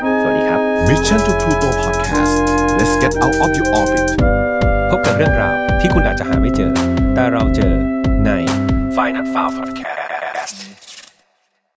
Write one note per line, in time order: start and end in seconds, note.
0.00 1.05 C4
0.00 1.03 D#4
0.00 2.09 G#4
0.00 3.14 G#5
1.05 2.09 C#4
1.05 2.08 E4
2.09 3.13 D4
2.09 3.11 F4
2.09 3.62 A#4
3.11 4.17 D#4
3.11 9.84 G4
3.11 4.18 G5
3.62 4.14 C5
4.17 6.24 B3
4.17 6.23 D5
4.17 5.20 F5
5.20 6.23 G5
6.23 9.84 C4
6.23 9.84 C5
6.23 9.84 E5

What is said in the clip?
สวัสดีครับ Mission to Pluto Podcast let's get out of your orbit พบกับเรื่องราวที่คุณอาจจะหาไม่เจอแต่เราเจอใน f i n a l f i l e Podcast